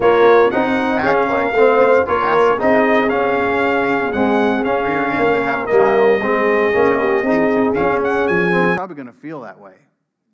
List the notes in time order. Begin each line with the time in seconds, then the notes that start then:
0.00 A#3 F4 C#5
0.50 C4 D#4 F#5
1.01 C#4 G#4 F5
1.29 A#4
1.52 A3 C4 C5
2.05 A#3 F4 A#4 C#5
2.56 C4 D#4 G#4 D#5
3.08 C#4 F5
4.12 G#3 C4 F#5
4.64 C#4 F5
5.18 A#3 A#4
5.66 G3 A#3 D#5
6.20 G#3 C4 G#4
6.72 A#3 C#4
6.98 G4
7.22 C4 D#4 G#4
7.74 C#4 F5
8.03 F#5
8.27 F3 G#5
8.50 C4